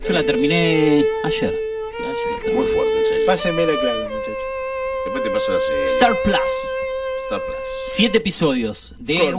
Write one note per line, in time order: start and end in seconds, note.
0.02 1.92 A4
1.92 2.40 A#4
2.42 3.38 A4
3.38 4.08 D5
4.08 8.19 C5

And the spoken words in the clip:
Yo la terminé ayer. Sí, ayer Sí, la terminé. muy fuerte, en serio. Páseme la clave, muchacho. Después te paso la serie. Star Plus. Star Plus. Siete episodios de Corto.